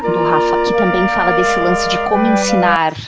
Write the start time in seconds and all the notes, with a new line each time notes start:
0.00 A#3 F4 D5 A#5
0.71 A#4 F5
1.42 G#3
2.09 G3 B4 G5
2.47 F5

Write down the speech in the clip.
do Rafa, que também fala desse lance de como ensinar,